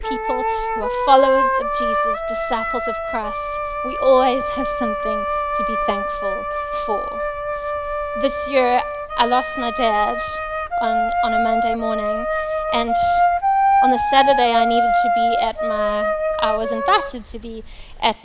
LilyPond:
\new Staff \with { instrumentName = "flute" } { \time 4/4 \tempo 4 = 112 a'4. b'8 c''4 d''4 | e''2 d''2~ | d''1~ | d''1~ |
d''4 dis''2. | f''2 dis''2 | f''4 g''4 gis''4 f''4~ | f''4 dis''2 cis''4 | }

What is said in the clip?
people who are followers of Jesus, disciples of Christ, we always have something to be thankful for. This year, I lost my dad on, on a Monday morning, and on the Saturday, I needed to be at my, I was invited to be at